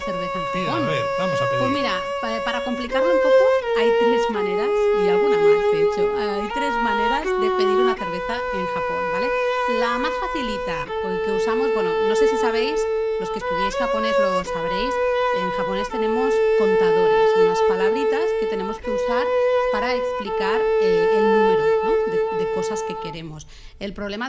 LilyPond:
\new Staff \with { instrumentName = "violin" } { \time 4/4 \tempo 4 = 83 cis''1 | c''4 ais'4 gis'2~ | gis'4 ais'4 fis'4 b'4~ | b'2. a'4~ |
a'2~ a'8 b'8 cis''4 | b'2 a'2~ | a'2 b'2 | a'1 | }